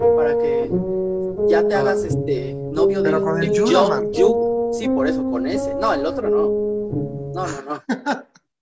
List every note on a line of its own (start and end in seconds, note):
0.00 0.66 A#3
0.70 1.36 F#3
1.36 2.05 G#3
2.09 2.76 C#3
2.76 3.45 G3
3.45 4.13 G#3
4.15 4.83 A#3
4.83 5.52 C4
5.53 6.21 C#4
6.21 6.90 G#3
6.92 7.57 C#3